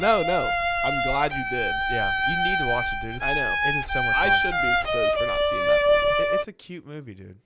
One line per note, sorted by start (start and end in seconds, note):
0.00 1.29 F5
1.30 3.19 G5
3.19 3.84 G#5
3.88 4.51 G5
4.51 4.83 F5
4.84 5.15 D#5
5.15 6.44 D5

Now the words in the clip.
No, no. I'm glad you did. Yeah, you need to watch it, dude. It's, I know. it is so much. Fun. I should be exposed for not seeing that movie. It, it's a cute movie, dude.